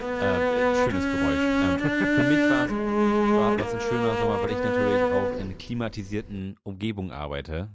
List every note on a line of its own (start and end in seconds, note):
0.00 0.90 B3
0.91 1.79 C#4
1.79 2.68 D4
2.68 3.58 G#3
3.61 4.48 A#3
4.48 5.38 B3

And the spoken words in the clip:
äh, schönes Geräusch. Ähm, für mich war es war was ein schöner Sommer, weil ich natürlich auch in klimatisierten Umgebungen arbeite.